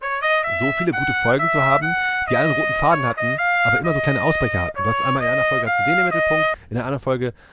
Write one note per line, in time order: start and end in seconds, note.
0.01 0.21 C#5
0.21 0.43 D#5
0.43 0.88 E5
0.92 1.37 F#5
1.38 1.81 E5
1.81 2.27 F#5
2.27 2.91 D#5
2.91 3.13 C#5
3.16 3.37 D#5
3.37 3.82 F5
3.83 4.73 D#5
4.75 5.19 C#5
5.19 5.64 D#5
5.65 6.10 F5
6.10 6.54 D#5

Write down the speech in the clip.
so viele gute Folgen zu haben, die alle einen roten Faden hatten, aber immer so kleine Ausbrecher hatten. Du hast einmal in einer Folge hast du den im Mittelpunkt, in der anderen Folge,